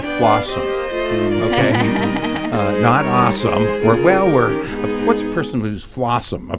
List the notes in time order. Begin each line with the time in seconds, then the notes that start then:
0.00 B3 D4 D5 G5
0.23 F5
0.44 C4 G4 C5 D#5
0.68 A#3
0.90 A3 F4
1.30 A#3 A#4 D5
1.75 G3 D#4 D#5
2.20 D#3
2.51 G#3 G#4 C5
2.92 G3 A#4 C#5
3.38 G#3 G#4 C5
3.80 C#3 F4 A#4
4.23 D#3 D#4 G4
4.45 C#4
4.67 G#2 B3 D#4 G#4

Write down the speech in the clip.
flossom. Mm, okay, uh, not awesome. We're well. We're what's a person who's flawsome? A